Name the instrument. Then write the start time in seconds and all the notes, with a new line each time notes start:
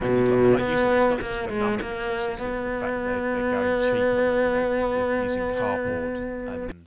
cello
0.00 B2
0.58 B3
1.21 A#3
1.49 G#3
1.81 A#3
2.38 B3